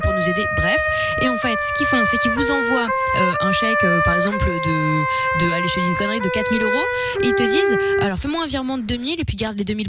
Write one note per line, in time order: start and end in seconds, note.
0.00 1.42 D#5
1.42 2.36 D5
2.36 2.84 A#4
2.87 3.33 C5
3.33 4.28 D5
4.31 6.19 C5
6.19 7.15 B4
7.15 8.10 G4